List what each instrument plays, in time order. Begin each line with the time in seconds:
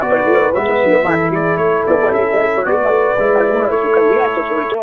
0.00 tuba B3, trombone F#4, horn B4, trumpet D5
0.24 tuba A3
0.54 tuba G#3, trombone B3, trumpet E5
0.82 tuba F#3
1.04 tuba E3, trombone E4, horn A4
1.33 horn G#4, trumpet D5
1.57 tuba A3, horn A4, trumpet C#5
1.86 tuba B3, trumpet D5
2.11 tuba C#4, trumpet E5
2.64 tuba B3, trombone F#4, horn B4, trumpet D5
2.87 tuba A3
3.18 tuba G#3, trombone E4
3.68 tuba A3, horn A4, trumpet C#5